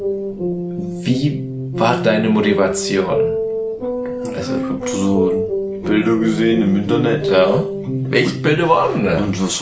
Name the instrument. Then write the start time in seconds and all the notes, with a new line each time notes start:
tuba
0.00 G3
0.38 F3
1.05 C3
1.73 F3
2.41 G3
3.11 A3
3.80 B3
4.46 C4
4.79 B3
5.14 A3
5.48 G3
5.83 F3
6.15 E3
6.51 F3
6.86 D3
7.20 G3
7.85 C3